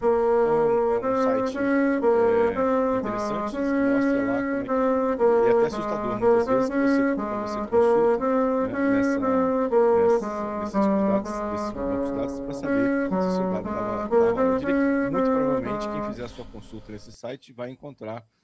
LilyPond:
\new Staff \with { instrumentName = "bassoon" } { \time 4/4 \tempo 4 = 119 ais2 c'4 cis'4 | ais4 c'4 gis4 cis'4~ | cis'4~ cis'16 c'4 ais4 gis8.~ | gis16 ais8 c'8 cis'4 gis4 ais8.~ |
ais16 c'4 cis'4 c'4 ais8.~ | ais16 gis4 g4 gis4 cis8.~ | cis4 cis'4 fis4 gis4 | ais8 c'8 cis'4 c'4 gis4 | }